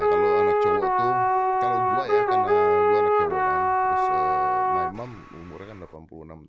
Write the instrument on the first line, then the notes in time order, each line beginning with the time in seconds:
trombone
0.00 G#4
0.81 F#4
2.08 G#4
2.28 F#4
2.47 G#4
3.29 F#4